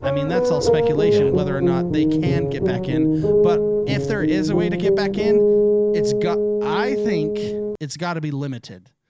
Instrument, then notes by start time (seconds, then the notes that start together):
tuba
0.02 C#4
0.31 B3
0.64 A#3
0.96 G#3
1.32 F#3
1.60 F3
1.90 D#3
2.25 C#3
2.60 F#3
2.89 D#3
3.22 G#3
3.87 C#3
4.18 D#3
4.52 F3
4.82 G3
5.18 G#3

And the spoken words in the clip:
I mean, that's all speculation Yeah. whether or not they can get back in. But if there is a way to get back in, it's got. I think it's got to be limited.